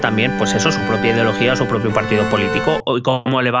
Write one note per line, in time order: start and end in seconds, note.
0.00 1.88 G3
0.00 1.88 D4
0.00 1.89 B4
0.00 1.88 G5
1.88 2.80 A3
1.88 2.80 A4
1.88 2.80 C5
1.88 2.80 F#5